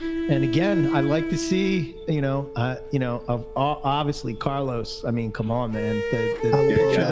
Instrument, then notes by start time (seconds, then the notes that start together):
viola
0.00 E4
1.90 A4
5.73 A#4
6.39 A4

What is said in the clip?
And again, I like to see, you know, uh, you know, of o- obviously Carlos. I mean, come on, man. The the I love Yeah.